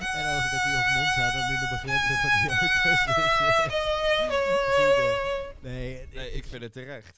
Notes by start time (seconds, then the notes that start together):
0.00 F#5
1.87 G#5
2.48 F#5
3.07 E5
3.69 D#5
4.29 C#5